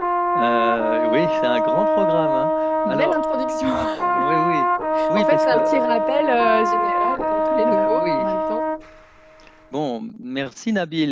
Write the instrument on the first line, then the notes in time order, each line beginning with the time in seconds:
trombone
0.00 F4
0.78 D#4
4.00 F4
4.81 D#4
6.38 F4
7.20 D#4